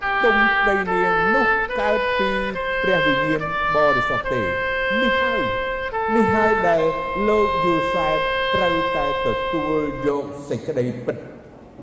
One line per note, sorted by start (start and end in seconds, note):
0.01 0.85 G4
0.86 1.69 A4
1.69 2.53 B4
2.54 3.38 C5
3.40 4.24 D5
4.24 5.92 C5
5.92 6.76 A4
6.77 10.12 C5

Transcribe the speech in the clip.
ទុំផ្ទៃនាងនោះកើតពីព្រះវិញ្ញាណបរិសុទ្ធទេនេះហើយនេះហើយដែលលោកយូសែបត្រូវតែទទួលយកសេចក្តីពិត